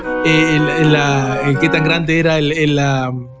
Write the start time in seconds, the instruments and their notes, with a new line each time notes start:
0.00 bassoon B2, clarinet D#4, oboe F#4, flute B4
0.51 bassoon B3, flute F#4
0.79 bassoon A#3, clarinet C#4
1.02 bassoon G#3, clarinet B3, flute G#4
1.27 oboe F4
1.51 bassoon F#3, clarinet C#4, oboe F#4, flute A#4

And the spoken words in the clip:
eh, el- el- la- eh, qué tan grande era el, la,